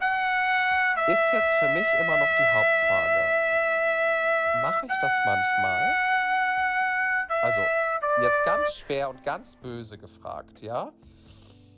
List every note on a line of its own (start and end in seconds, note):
0.00 0.96 F#5
0.96 4.86 E5
4.88 7.29 F#5
7.29 8.01 E5
8.01 8.74 D5